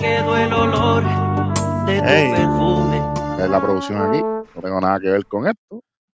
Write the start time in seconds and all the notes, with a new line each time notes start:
0.00 D4
0.54 C#4
1.03 F#4
1.48 E4
1.95 D4
3.45 C#4
3.95 A3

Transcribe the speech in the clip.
quedó el olor de tu Ey. perfume. es la producción aquí. No tengo nada que ver con esto.